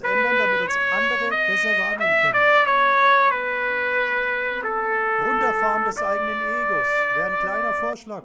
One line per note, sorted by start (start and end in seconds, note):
0.03 0.67 B4
0.67 1.30 C#5
1.30 1.96 D#5
1.99 2.32 E5
2.33 2.66 D5
2.66 3.30 C#5
3.30 4.62 B4
4.63 5.95 A4
5.96 7.93 D5